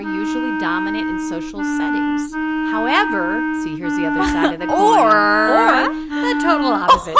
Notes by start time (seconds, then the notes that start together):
0.00 D#4
1.54 D4
2.29 D#4
3.79 D4
4.56 D#4
6.07 D4